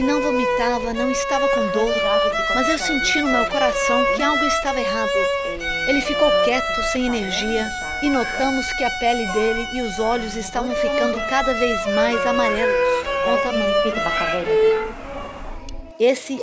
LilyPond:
\new Staff \with { instrumentName = "violin" } { \time 4/4 \tempo 4 = 129 b'2 cis''2 | d''4 e''4 fis''4 e''8 d''8 | cis''4 e''4 cis''2 | fis''4 d''4 e''4 fis''4~ |
fis''1~ | fis''2. d''4 | e''4. d''8 cis''4 b'4 | cis''4 d''4 e''4 a'4 | }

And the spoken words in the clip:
não vomitava, não estava com dor, mas eu senti no meu coração que algo estava errado. Ele ficou quieto, sem energia, e notamos que a pele dele e os olhos estavam ficando cada vez mais amarelos, conta a mãe. Esse